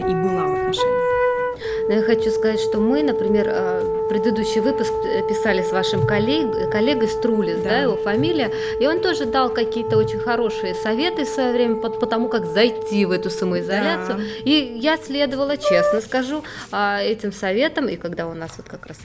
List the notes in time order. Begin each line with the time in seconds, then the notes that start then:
0.00 F#4
0.77 B4
1.60 A4
15.62 D5